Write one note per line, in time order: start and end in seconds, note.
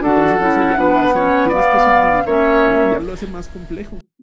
0.00 0.37 D4
0.00 0.40 F#4
0.00 0.77 A4
0.00 1.51 F#5
0.39 0.76 C#4
0.39 0.75 E4
0.75 2.24 B3
0.75 1.12 D4
0.75 1.14 B4
1.14 1.50 C#4
1.14 1.48 C#5
1.48 2.24 B3
1.48 2.23 D5
1.48 2.25 F5
2.25 2.99 A#3
2.25 3.01 C#4
2.25 3.00 C#5
2.25 2.99 E5